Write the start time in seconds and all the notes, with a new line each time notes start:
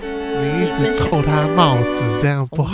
0.00 A3 C#4 A4 F#5
1.12 B3 D4 G4 D5
1.73 F#4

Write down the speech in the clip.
你一直扣他帽子，这样不好。